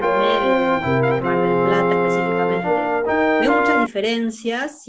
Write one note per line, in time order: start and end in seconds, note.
0.00 0.42 A#3
0.00 0.81 F4
0.00 0.40 C#5
0.00 1.02 G5
0.40 0.83 C4
0.40 0.81 C5
0.81 1.23 C3
0.81 1.19 E4
0.81 1.23 A#4
1.02 1.10 F5
1.10 1.20 G5
1.19 2.65 F3
1.19 2.62 C4
1.19 2.23 G#4
1.19 3.07 F5
2.23 2.64 A4
2.62 3.07 A#3
2.62 3.03 D4
2.62 3.86 A#4
3.05 3.46 D#4
3.05 3.45 D#4
3.05 3.47 G5
3.45 3.86 D4
3.45 3.86 F4
3.45 3.86 F5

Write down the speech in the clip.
nivel de Mar del Plata específicamente. Veo muchas diferencias